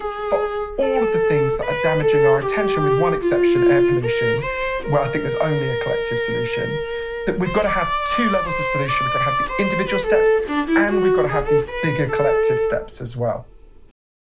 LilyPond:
\new Staff \with { instrumentName = "viola" } { \time 4/4 \tempo 4 = 149 gis'2 a'2 | b'4 a'4 g'2 | f'2 ais'4 c''4 | ais'1~ |
ais'2~ ais'8 c''8 d''4~ | d''4 c''4 d''4. c''8~ | c''8 b'8 a'4 d'8 e'8 fis'4 | gis'8 a'8 b'4 a'2 | }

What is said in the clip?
for all of the things that are damaging our attention, with one exception, air pollution, where I think there's only a collective solution, that we've got to have two levels of solution. We've got to have the individual steps and we've got to have these bigger collective steps as well.